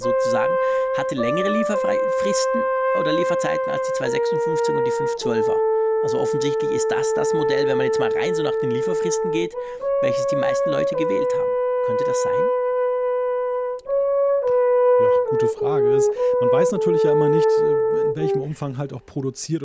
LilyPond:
\new Staff \with { instrumentName = "horn" } { \time 4/4 \tempo 4 = 104 c''2 d''4 c''4~ | c''2. ais'4~ | ais'4 a'2.~ | a'1~ |
a'8 b'8 cis''2 b'4~ | b'1 | cis''4 b'4. a'8 gis'4 | b'4 a'2~ a'8 g'8 | }